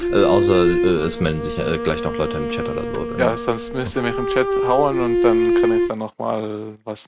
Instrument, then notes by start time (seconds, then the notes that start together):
viola
0.00 F4
0.95 A#3
3.94 G4
4.91 F4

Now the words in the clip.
Äh, außer äh, es melden sich äh, gleich noch Leute im Chat oder so. Oder? Ja, sonst müsst ihr mich im Chat hauen und dann kann ich dann nochmal was